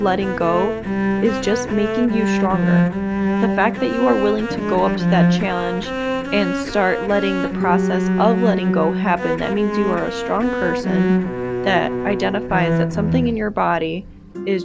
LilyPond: \new Staff \with { instrumentName = "cello" } { \time 4/4 \tempo 4 = 144 c'8 b8 a4 g4 c'8 b8 | a4 g4 f4 g4~ | g4 c'4. ais8 gis8 g8 | f4 ais4 c'4 cis'4 |
ais4 cis'4 fis2~ | fis2 b8 ais8 gis4 | ais4 b4 fis4 b,4~ | b,2 e4 e,4 | }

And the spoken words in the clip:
letting go is just making you stronger. The fact that you are willing to go up to that challenge and start letting the process of letting go happen, that means you are a strong person that identifies that something in your body is